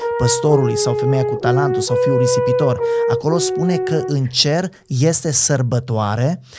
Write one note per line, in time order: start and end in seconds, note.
0.00 0.46 A#4
0.49 1.41 G#4
1.43 1.87 F#4
1.87 2.78 B4
2.78 3.24 A#4
3.28 4.20 F#4